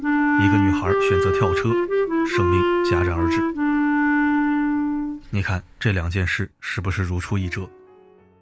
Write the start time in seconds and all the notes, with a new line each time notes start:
0.00 D4
0.84 G4
1.66 F4
1.87 G4
2.07 E4
2.30 F4
3.13 E4
3.53 D4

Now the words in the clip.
一个女孩选择跳车，生命戛然而止。你看这两件事是不是如出一辙？